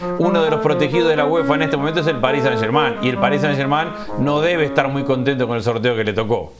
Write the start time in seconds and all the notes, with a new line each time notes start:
0.00 F3
0.20 G3
0.44 A3
0.67 F3
0.91 A#3
1.14 C4
1.32 C#4
1.77 G#3
2.24 A3
2.71 A#3
2.94 G#3
3.14 G3
3.61 G#3
4.06 G#2
4.51 C#3